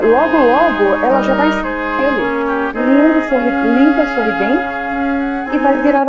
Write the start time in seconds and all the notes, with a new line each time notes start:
0.00 G#2 D#4 G#4 C5
0.55 G#3
0.82 C#5
1.09 G3 A#4 D#5
1.63 G#3 G#4 C5
2.16 A#3 C#4 C#5
2.47 G4
2.72 C4 D#4 G#4 D#5
3.26 C#4 F5
4.37 C#3
4.90 C#4
5.19 F#5
5.44 C4 D#4 G#5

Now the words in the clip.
logo, logo ela já vai ele, lindo, sorri, linda, sorridente, e vai virar